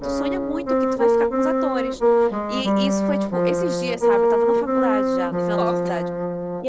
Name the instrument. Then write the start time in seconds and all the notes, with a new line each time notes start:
bassoon
0.00 C#3
0.65 C4
0.98 A#3
1.29 C4
2.00 A#3
2.30 G#3
2.63 G3
3.30 F3
4.00 A#3
4.65 C4
5.30 F3